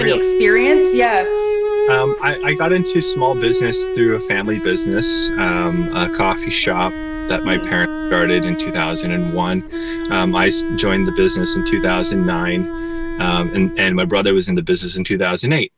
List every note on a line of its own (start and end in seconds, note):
0.00 1.07 F#4
1.07 2.18 G#4
2.19 4.41 F#4
4.44 6.61 E4
6.61 9.67 D#4
9.72 14.16 E4